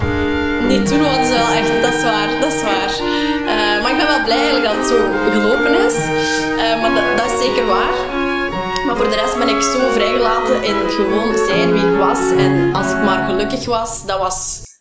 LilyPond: <<
  \new Staff \with { instrumentName = "oboe" } { \time 4/4 \tempo 4 = 141 f''2 g''2~ | g''2. ais''4 | gis''4 g''4 f''4 dis''4 | f''2 g''4. gis''8~ |
gis''4 ais''2 gis''4 | ais''4 dis''4 e''4 fis''8 e''8 | dis''4 e''8 dis''8 cis''4. b'8 | a'4 gis'4 fis'2 | }
  \new Staff \with { instrumentName = "viola" } { \time 4/4 ais'1~ | ais'1~ | ais'2~ ais'8 gis'8 g'4 | c''4 ais'2. |
cis''4. b'8 cis''2~ | cis''4 c''4 cis''2 | b'2~ b'8 a'8 gis'4~ | gis'8 fis'4 f'8 cis'2 | }
  \new Staff \with { instrumentName = "clarinet" } { \time 4/4 d'2 dis'2~ | dis'2. f'8 dis'8 | f'4 dis'4 d'4 dis'4~ | dis'4 d'4 dis'2 |
f'4 fis'2 f'4 | fis'4 gis'2 fis'4~ | fis'4 e'4. fis'8 cis'4~ | cis'4.~ cis'16 b16 a2 | }
  \new Staff \with { instrumentName = "double bass" } { \time 4/4 gis4. g8 dis2~ | dis2 dis'4 d'4~ | d'4 dis'4 ais4 c'8 ais8 | gis4 ais4 dis4 dis'4 |
cis'8 b8 ais8 gis8 ais8 b8 cis'4 | fis4 gis4 cis'4 ais4 | b8 a8 gis4 a4 f4 | fis4 cis4 fis2 | }
>>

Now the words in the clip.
doen. Nee, toen hadden ze wel echt, dat is waar, dat is waar. Eh, maar ik ben wel blij eigenlijk dat het zo gelopen is. Eh, maar dat, dat is zeker waar. Maar voor de rest ben ik zo vrijgelaten in gewoon zijn wie ik was. En als ik maar gelukkig was, dat was